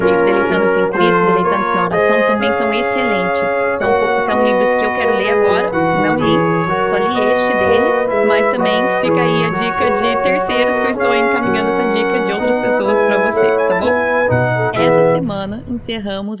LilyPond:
<<
  \new Staff \with { instrumentName = "trumpet" } { \time 4/4 \tempo 4 = 126 ais'2 c''4 cis''4 | dis''4 f''2. | fis''4 dis''2. | fis''4 cis''2 dis''4~ |
dis''4 e''4 dis''4 cis''4~ | cis''2 dis''4 f''4 | fis''2. gis''4 | fis''8 gis''16 a''16 gis''4 fis''4 e''4 | }
  \new Staff \with { instrumentName = "horn" } { \time 4/4 f'4 ais'4 a'4 ais'4 | c''4 cis''2.~ | cis''4 b'2.~ | b'2 ais'4 b'4~ |
b'1 | ais'8 b'8 cis''4 b'8 ais'8 gis'4 | ais'2 b'2 | cis''4 b'4. a'8 gis'4 | }
  \new Staff \with { instrumentName = "trombone" } { \time 4/4 cis'2 f'2 | gis'1 | fis'2. gis'4 | fis'4 gis'4 fis'2~ |
fis'4 e'4 fis'4 gis'4 | fis'2. cis'4~ | cis'2 dis'4 e'4~ | e'2 dis'4 b4 | }
  \new Staff \with { instrumentName = "tuba" } { \time 4/4 ais4 fis4 f4 ais4 | gis4 cis'2. | ais4 b4. ais8 gis8 fis8 | e8 dis8 e4 fis4 b4 |
ais4 gis4 fis4 e4 | fis8 gis8 ais8 fis8 b4 cis'4 | fis2 b4 gis4 | a4 b4 b,4 e4 | }
>>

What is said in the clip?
Reeves, Deleitando-se em Cristo, Deleitando-se na Oração, também são excelentes. São, são livros que eu quero ler agora, não li, só li este dele, mas também fica aí a dica de terceiros que eu estou encaminhando essa dica de outras pessoas para vocês, tá bom? Essa semana encerramos